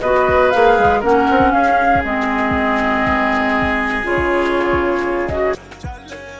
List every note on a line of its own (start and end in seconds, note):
0.00 0.52 B3
0.00 0.53 F#4
0.00 1.00 B4
0.00 0.50 D#5
0.50 0.78 A#3
0.50 1.02 G#4
0.50 1.01 F5
0.78 1.03 G#3
1.00 1.29 A#3
1.00 2.03 C#4
1.00 1.50 A#4
1.00 1.52 F#5
1.29 1.53 C4
1.52 2.04 C#4
1.52 5.55 G#4
1.52 2.02 F5
2.04 4.04 G#3
2.04 4.03 C4
2.04 4.06 D#5
4.03 5.55 C#3
4.03 5.29 F4
4.03 5.28 C#5
5.28 5.55 F#4
5.28 5.53 D#5